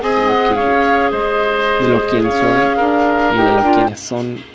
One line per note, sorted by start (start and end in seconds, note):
0.00 0.57 C4
0.00 3.33 G#4
0.00 0.55 D#5
0.00 0.27 G#5
0.27 0.55 F#5
0.55 1.12 C#4
0.55 1.11 C#5
0.55 1.10 F5
1.11 2.23 G#3
1.11 2.22 C5
1.11 2.22 D#5
2.22 2.79 C#4
2.22 2.76 C#5
2.22 3.33 F5
2.76 3.35 D4
2.76 3.87 A#4
3.35 3.61 D#4
3.35 3.63 G4
3.35 3.88 G5
3.61 3.88 D4
3.61 3.88 F4